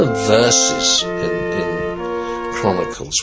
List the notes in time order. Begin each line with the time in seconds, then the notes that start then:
0.00 A3 C4 C5 F5
0.97 F3 F4 A4 D#5
1.96 A#3 A#4 C#5